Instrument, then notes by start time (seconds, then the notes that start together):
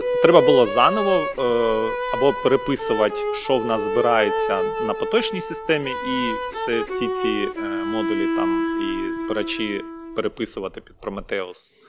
violin
0.00 B4
0.65 C#5
1.37 B4
2.77 A4
3.09 G#4
3.42 A4
5.83 B4
6.53 A4
6.71 G#4
6.88 F#4
7.55 E4